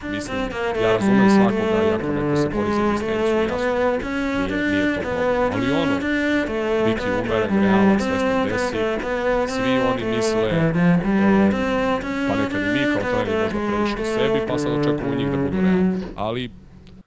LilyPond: \new Staff \with { instrumentName = "cello" } { \time 4/4 \tempo 4 = 120 d'8 c'8 ais8 a8 g4 a4 | d4 gis4 a4 b4 | cis'4 d'4 b4 cis'4 | d'4 a4 b8 a8 g4 |
c'4 b8 a8 b4 c'4 | a4 e8 f8 g4 c'4 | cis'4 d'4 b8 a8 gis4 | a4 d4 cis4 fis4 | }